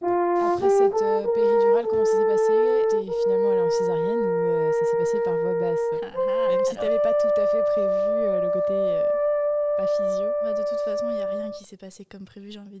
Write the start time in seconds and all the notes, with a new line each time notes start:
0.01 F4
0.60 G4
0.92 A4
1.24 A#4
1.83 A4
3.07 A#4
6.13 C5
6.77 D5